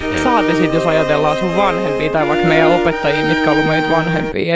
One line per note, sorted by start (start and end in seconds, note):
0.00 0.69 D#4
0.00 1.43 G4
0.00 0.71 A#4
0.00 2.16 D#5
0.69 2.13 C4
0.69 2.17 C5
1.48 2.19 G#4
2.15 2.88 D4
2.15 2.89 F4
2.15 4.32 A#4
2.15 2.90 F5
2.89 4.32 D#4
2.89 3.61 D#4
2.89 4.32 G5
3.61 4.32 D#3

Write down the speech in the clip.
Saati sit, jos ajatellaan sun vanhempia tai vaikka meidän opettajia, mitkä on ollut meitä vanhempia.